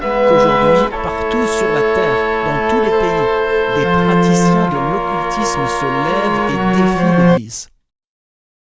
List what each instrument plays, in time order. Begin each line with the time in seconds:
0.00 cello G#3, trombone B3, violin B4, oboe E5
0.90 cello A3, trombone E4, violin A4, oboe C#5
2.90 oboe C5
3.82 cello F3, trombone F4
4.71 cello A#3, violin A#4, oboe C#5
6.08 cello G#3
6.51 cello F#3, trombone F#4
6.94 cello F3, violin C5